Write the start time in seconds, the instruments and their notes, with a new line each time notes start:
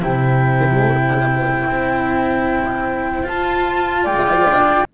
0.00 double bass C3, cello E4, flute C5 G5
1.65 double bass C4
3.23 cello F4, double bass F4, flute A5
4.04 double bass G#3, flute D5 G5
4.48 double bass D4